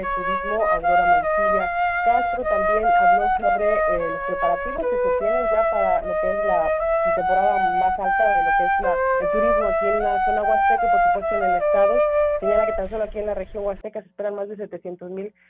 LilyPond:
\new Staff \with { instrumentName = "flute" } { \time 4/4 \tempo 4 = 150 cis''4. dis''8 f''4 dis''4 | f''2 dis''4 f''4 | fis''8 f''8 dis''4 cis''2 | b'4 e''2 dis''4~ |
dis''4 e''4 fis''2 | g''2 c''4 d''4 | e''4 fis''4 g''4 f''4 | e''8 f''8 d''2 e''4 | }